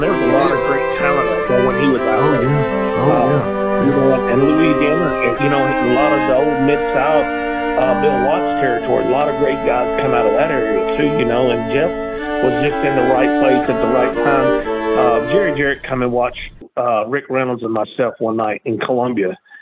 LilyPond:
<<
  \new Staff \with { instrumentName = "flute" } { \time 4/4 \tempo 4 = 123 c''2 d''2 | e''2 d''2~ | d''4 dis''2 g''4 | gis''4 f''2. |
g''4 f''4 e''2~ | e''1~ | e''4 fis''4 g''4 fis''4 | e''4 d''4 cis''4 d''4 | }
  \new Staff \with { instrumentName = "violin" } { \time 4/4 g'4 c''2 b'8 a'8 | g'4 a'2 g'4~ | g'2. c''4~ | c''4 ais'2.~ |
ais'4 a'2.~ | a'1~ | a'1~ | a'8 g'8 f'8 g'8 a'2 | }
  \new Staff \with { instrumentName = "cello" } { \time 4/4 e'4 g'4 a'4 g'8 f'8 | e'8 d'8 c'2 b4~ | b4 c'2 dis'4~ | dis'4 d'2.~ |
d'2 cis'2~ | cis'1~ | cis'4 d'4 e'4 d'4 | cis'4 d'4 e'4 f'4 | }
  \new Staff \with { instrumentName = "bassoon" } { \time 4/4 c8 d8 e4 f4 g4 | c'8 b8 a8 g8 f4 g4~ | g4 c2 c'4 | gis4 ais2. |
g4 d4 a2~ | a1~ | a4 d'4 cis'4 d'4 | a4 ais4 a4 d4 | }
>>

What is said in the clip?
There was a he lot did. of great talent out there when he was out oh, there. yeah. Oh Uh, yeah. you know, and, and Louisiana, and, you know, a lot of the old Mid South, uh, Bill Watts territory, a lot of great guys come out of that area too, you know, and Jeff was just in the right place at the right time. Uh, Jerry Jarrett come and watch uh, Rick Reynolds and myself one night in Columbia,